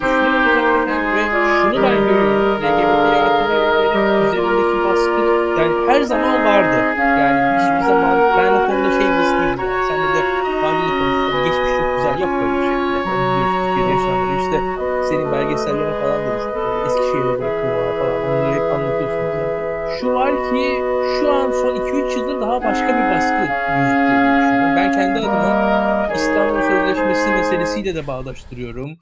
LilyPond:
<<
  \new Staff \with { instrumentName = "flute" } { \time 4/4 \tempo 4 = 69 c''4. d''8 dis''4 f''4 | dis''4 d''2 dis''4 | f''4 fis''4 gis''4 ais''4~ | ais''4 gis''2 ais''4~ |
ais''4 dis''2. | e''2. dis''4~ | dis''2 fis''4 f''4~ | f''4 dis''4 cis''4 c''4 | }
  \new Staff \with { instrumentName = "oboe" } { \time 4/4 g'4 gis'4 ais'2~ | ais'2. gis'4~ | gis'4 ais'4 b'4 cis''4 | dis''2 cis''2~ |
cis''4 b'2.~ | b'1~ | b'2 gis'2~ | gis'4 ais'4 gis'8 g'8 gis'4 | }
  \new Staff \with { instrumentName = "clarinet" } { \time 4/4 dis'4. f'8 g'4 gis'4~ | gis'8 g'8 f'2 dis'4 | cis'4. fis'4 f'8 fis'4~ | fis'2 f'4 fis'4~ |
fis'2 gis'4 a'8 fis'8 | gis'2. fis'4~ | fis'2 dis'4 cis'4~ | cis'4 ais4 dis'2 | }
  \new Staff \with { instrumentName = "bassoon" } { \time 4/4 c'8 ais8 gis4 g4 d4 | dis8 g8 ais2 c'4 | cis'4 ais4 cis'4 fis'8 f'8 | dis'8 cis'8 b4 cis'4 fis4~ |
fis4 b8 a8 gis4 b4 | e2. b4~ | b2 c'4 cis'4~ | cis'4 g4 dis4 gis4 | }
>>